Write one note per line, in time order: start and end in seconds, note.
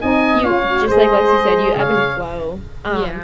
0.00 0.42 C4
0.00 0.41 D#4
0.00 0.44 D#5
0.00 0.42 G#5
0.41 0.86 C#4
0.41 0.63 F4
0.41 0.87 C#5
0.41 0.86 F5
0.67 0.88 F#4
0.87 1.75 G#3
0.87 2.19 G#4
0.87 1.75 C5
0.87 1.77 D#5
1.75 2.19 C#3
1.75 2.21 C#5
1.75 2.22 F5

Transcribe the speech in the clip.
you just like lexie said you ebb and flow um yeah.